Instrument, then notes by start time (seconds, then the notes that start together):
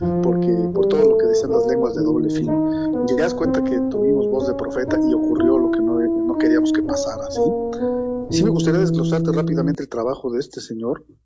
tuba
0.00 F3
0.73 G3
0.96 A3
1.49 A#3
1.94 D#3
2.47 D#4
2.93 B3
3.43 C4
3.92 G#3
4.38 C#4
4.87 D#4
5.38 E4
6.34 D#4
6.87 C#4
7.35 A#3
7.79 B3
8.29 E3